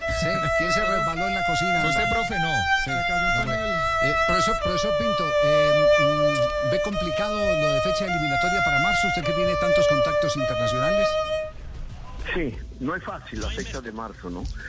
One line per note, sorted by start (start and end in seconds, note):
0.00 1.15 E5
1.15 2.30 F5
2.30 2.87 G5
2.87 3.45 F5
3.46 4.61 E5
4.61 6.92 D5
6.92 8.07 D#5
8.07 9.22 F5
9.23 10.36 D5
10.36 11.52 D#5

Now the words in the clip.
¿Sí? ¿Quién se resbaló en la cocina? ¿Fue usted, profe? No. Se cayó un pañuelo. profesor, profesor Pinto, mm, ¿ve complicado lo de fecha eliminatoria para marzo? ¿Usted que tiene tantos contactos internacionales? Sí, no es fácil la fecha de marzo, ¿no?